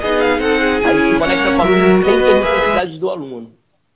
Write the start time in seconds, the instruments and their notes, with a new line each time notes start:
0.00 cello B3, viola D#4, violin G#4 D#5
0.20 violin F5
0.39 cello C4, violin A4 F#5
0.60 violin G#4
0.80 cello C#4, viola E4, violin G#5
1.20 cello A#3, viola C#4, violin C#5 F#5
1.58 cello F#3, viola F#4, violin A#4 E5
2.02 cello B3, violin B4 D#5
2.42 cello A#3, viola G#4, violin E5
2.66 cello G#3